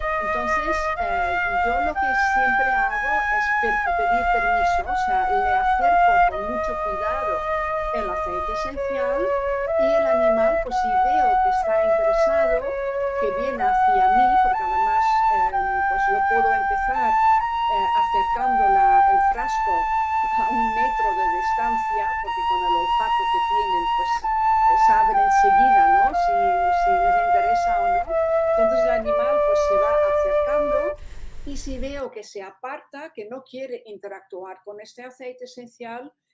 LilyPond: \new Staff \with { instrumentName = "flute" } { \time 4/4 \tempo 4 = 62 dis''4 f''4 g''4 gis''4 | f''4 fis''4 f''8 dis''4.~ | dis''4 cis''4 e''4 fis''4 | e''4 cis''4 fis''4 a''4 |
g''4. a''8 ais''4 g''4 | a''2. ais''4~ | ais''4 a''4 g''4 f''4~ | f''4 e''4 d''2 | }